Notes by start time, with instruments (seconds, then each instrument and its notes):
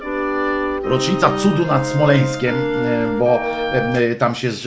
0.00 bassoon B3, clarinet D4, horn G4, oboe D5
0.82 bassoon C4, clarinet D#4, oboe D#5
1.22 bassoon G3
1.60 bassoon G#3, horn C5, oboe F5
2.44 bassoon A#3, clarinet D4, horn A#4
3.22 bassoon D#3, clarinet A#3, oboe G5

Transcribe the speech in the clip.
rocznica cudu nad Smoleńskiem, e, bo e, tam się